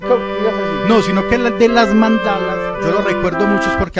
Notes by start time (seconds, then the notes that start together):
0.00 G3 G4 B4 D5
1.63 C4 C5 E5
1.95 D5
2.21 F3 A4
2.73 G3 G4 B4
3.02 F4
3.28 C4 E4 G4 E5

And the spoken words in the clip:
¿cómo- ¿Qué ibas a decir? No, sino que de las mandalas, yo lo recuerdo mucho es porque